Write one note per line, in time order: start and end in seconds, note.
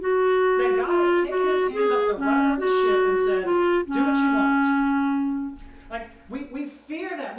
0.00 0.85 F#4
0.85 1.27 F4
1.28 1.70 F#4
1.72 2.15 G#4
2.16 2.57 C#4
2.57 3.42 F#4
3.42 3.85 F4
3.85 5.55 C#4